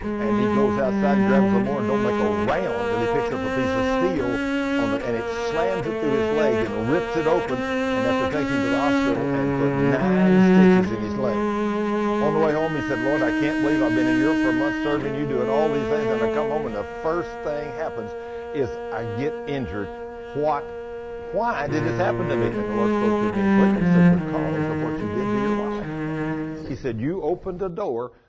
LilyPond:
\new Staff \with { instrumentName = "cello" } { \time 4/4 \tempo 4 = 72 gis4 g4 gis4 ais4 | c'4 cis'4 ais4 a4 | ais4 c'4 cis'4 cis4 | fis4 gis2 dis'4~ |
dis'2 a2 | ais1~ | ais2 ais,4 gis4 | g8 f8 dis4 gis4 dis4 | }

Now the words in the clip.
And he goes outside, grabs the mower, and don't make a round till he picks up a piece of steel the, and it slams it through his leg and rips it open. And have to take him to the hospital and put nine stitches in his leg. On the way home, he said, Lord, I can't believe I've been in Europe for a month serving you, doing all these things, and I come home and the first thing happens is I get injured. What, why did this happen to me? And the Lord spoke to me in clear. He said, because of what you did to your wife. He said, you opened a door